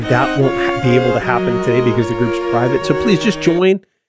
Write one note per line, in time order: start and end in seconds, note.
0.00 0.40 C4
0.00 0.39 D#4
0.00 0.41 D#5
0.00 0.42 F#5
0.39 1.20 C#4
0.39 0.79 F4
0.39 0.81 C#5
0.39 1.23 F5
0.81 1.21 G#4
0.81 1.21 C5
1.21 1.62 F#3
1.21 2.01 F#4
1.21 3.60 A#4
1.21 2.00 D#5
1.62 2.02 G#3
2.00 2.81 A#3
2.00 2.81 F4
2.00 3.60 C#5
2.81 3.60 D#3
2.81 3.21 F#4
3.21 3.60 D#4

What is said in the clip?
that won't ha- be able to happen today because the group's private. So please just join.